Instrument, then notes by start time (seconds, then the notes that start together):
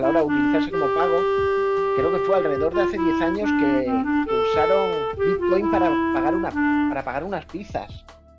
clarinet
0.00 E4
0.24 D4
0.70 G4
2.70 F4
2.93 E4
3.40 D4
3.83 C4
4.03 D4
4.25 A4
5.16 G4
5.39 F4
5.59 E4
6.51 D4